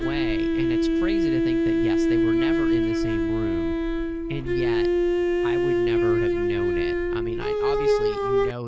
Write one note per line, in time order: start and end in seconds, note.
0.00 4.44 E4
4.45 7.40 F4
7.40 8.13 G#4
8.13 8.50 G4